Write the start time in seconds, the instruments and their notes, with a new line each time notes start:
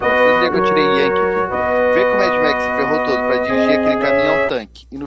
0.00 tuba B3, trombone F#4, horn B4, trumpet D#5
0.51 tuba F#3, horn A#4, trumpet C#5
1.49 tuba B3, horn B4, trumpet D#5
3.48 tuba C4, trombone G#4, horn D#5
3.98 tuba C#4, horn C#5, trumpet E5